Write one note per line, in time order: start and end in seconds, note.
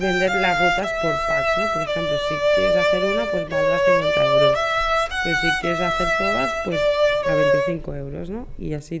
0.00 0.27 G5
0.27 0.80 F5
0.82 1.87 E5
1.87 3.47 D5
3.50 4.02 C#5
4.02 4.55 D5
4.55 5.08 E5
5.10 5.62 F#5
5.62 6.69 E5
6.71 7.22 D5
7.22 7.76 C#5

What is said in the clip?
vender las rutas por packs, ¿no? Por ejemplo, si quieres hacer una, pues valdrá 50 euros, pero si quieres hacer todas, pues a 25 euros, ¿no? Y así